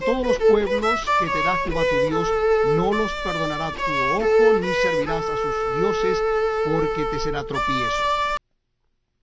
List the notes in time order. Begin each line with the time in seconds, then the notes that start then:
0.00 C5
0.23 B4
0.39 A4
0.66 B4
0.82 E5
1.06 D5
1.26 C#5
1.70 B4
2.10 A4
2.91 D5
3.78 C#5
4.20 A4
4.62 B4
5.05 A4
7.54 D5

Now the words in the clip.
todos los pueblos que te da Jehová tu Dios, no los perdonará tu ojo, ni servirás a sus dioses, porque te será tropiezo.